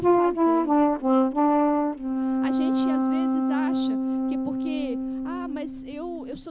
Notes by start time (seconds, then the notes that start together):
0.00 F4
0.33 E4
0.65 D4
1.00 C4
1.32 D4
1.94 C4